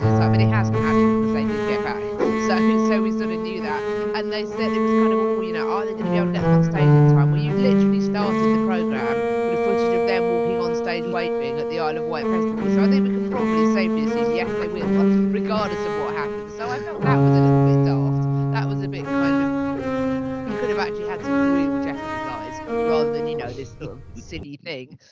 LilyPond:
\new Staff \with { instrumentName = "double bass" } { \time 4/4 \tempo 4 = 82 a,4 a4 gis4 a4~ | a4 gis4~ gis16 a4.~ a16~ | a16 f8 e8 d4 g4 a8.~ | a16 ais2.~ ais8.~ |
ais8. a8 g4 a4 ais8 gis16~ | gis16 g4 gis2 cis8.~ | cis2 cis'4 c'4 | gis4 cis'4 dis'4 ais4 | }